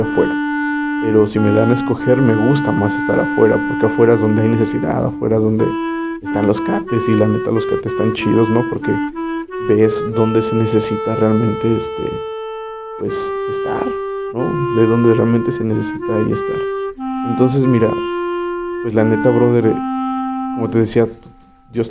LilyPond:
\new Staff \with { instrumentName = "clarinet" } { \time 4/4 \tempo 4 = 92 d'2 cis'4 d'4~ | d'1~ | d'8 e'4 d'8 e'8 fis'4 g'8 | fis'8 e'4 d'8 e'8 fis'8 gis'8 a'8~ |
a'1 | g'2 f'2 | dis'8 f'8 g'4 c'4 f'4~ | f'4 d'4 c'2 | }